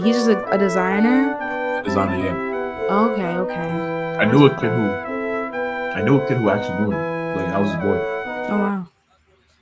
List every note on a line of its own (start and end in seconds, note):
0.00 0.46 B3
0.00 0.43 F#4
0.00 0.45 B4
0.00 0.46 D5
0.43 0.92 C#4
0.43 0.89 E4
0.43 1.36 A4
0.43 0.90 E5
0.90 1.83 D4
0.90 1.38 D4
0.90 1.36 F#5
1.38 1.84 B3
1.38 1.84 B4
1.38 1.84 G5
1.83 2.52 C4
1.83 3.21 E4
1.83 2.07 G4
1.83 1.97 A5
1.97 2.07 E5
2.07 2.29 F#4
2.07 2.18 A5
2.20 2.31 D#5
2.29 2.75 G4
2.29 2.52 E5
2.52 2.75 B3
2.52 3.44 F#5
2.76 3.21 A3
2.76 3.21 C5
3.21 3.67 B3
3.21 3.67 D#4
3.21 4.59 B4
3.47 4.60 G5
3.68 4.59 E3
3.68 6.42 E4
4.60 4.82 A3
4.60 4.80 C5
4.60 5.04 F#5
4.80 5.05 B3
4.80 5.03 B4
5.04 5.51 C4
5.04 5.48 A4
5.04 5.50 E5
5.48 5.95 B3
5.48 5.94 B4
5.48 5.97 G5
5.95 6.41 A3
5.95 6.41 C5
5.95 6.89 F#5
6.42 6.88 B3
6.42 6.88 D#4
6.42 7.56 B4
6.88 7.80 E3
6.88 8.26 E4
6.88 7.79 G#5
7.58 7.68 C#5
7.68 7.79 D#5
7.79 8.24 A3
7.79 8.25 C#5
7.79 8.70 F#5
8.24 8.70 B3
8.24 8.70 D#4
8.24 8.48 B4
8.50 8.70 A4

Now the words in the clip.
He's just a, a designer. A designer, yeah. Okay, okay. I That's knew a kid who, I knew a kid who actually knew him. Like that was his boy. Oh wow.